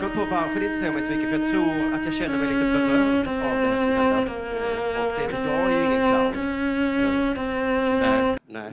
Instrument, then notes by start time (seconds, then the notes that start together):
cello
0.00 D#4
2.27 C#4
3.25 C4
4.27 A#3
5.31 C4
6.34 C#4
7.35 C4